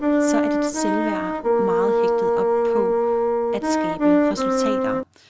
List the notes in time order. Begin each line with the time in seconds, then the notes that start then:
0.00 D4
0.73 D#4
1.43 A#3
3.61 D#4
3.99 D4
4.35 C4